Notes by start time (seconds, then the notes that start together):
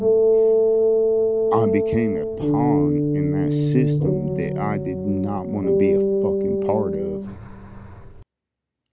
0.00 A3
2.40 D3
4.04 F#3
5.63 G3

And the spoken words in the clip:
I became a pawn in that system that I did not want to be a fucking part of.